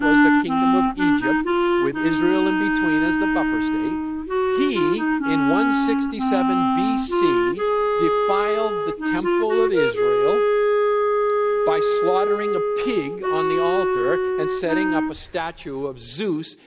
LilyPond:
\new Staff \with { instrumentName = "clarinet" } { \time 4/4 \tempo 4 = 127 d'4 c'4 d'8 dis'8 f'4 | dis'1~ | dis'4 fis'4 f'8 dis'8 cis'4~ | cis'4 c'2 f'4 |
gis'2. dis'8 f'8 | fis'8 ais'8 gis'2.~ | gis'1 | fis'2. dis'4 | }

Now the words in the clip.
was the kingdom of Egypt, with Israel in between as the buffer state. He, in 167 BC, defiled the temple of Israel by slaughtering a pig on the altar and setting up a statue of Zeus